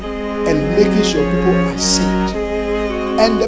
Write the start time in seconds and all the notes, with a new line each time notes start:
0.00 G#3 C4 G#4 D#5
0.60 F#3
1.12 F3 C#4 C#5
1.74 F#3 A#4 D#5
2.30 G#3 C4 G#4
2.89 F#4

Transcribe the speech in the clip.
and making sure people are saved. And the